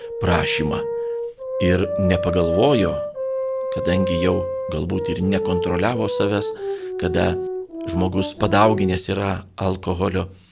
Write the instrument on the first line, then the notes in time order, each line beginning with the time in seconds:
horn
0.00 A#4
1.37 C5
1.80 D5
3.14 C5
4.88 A#4
5.19 A4
5.90 B4
6.34 A4
6.57 G4
6.77 F#4
7.69 E4
8.11 D4
8.37 E4
8.60 F#4